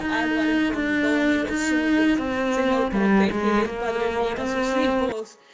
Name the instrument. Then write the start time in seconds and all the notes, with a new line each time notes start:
cello
0.00 D#4
0.74 D4
1.49 D#4
2.18 C4
2.91 G3
3.31 G#3
3.65 A#3
4.36 C4